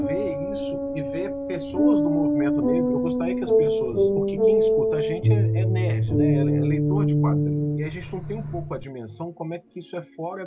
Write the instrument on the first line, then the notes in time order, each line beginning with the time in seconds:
tuba
0.00 C#4
1.75 D4
2.62 B3
3.47 A3
3.95 G3
4.37 A3
5.23 A2
6.09 D3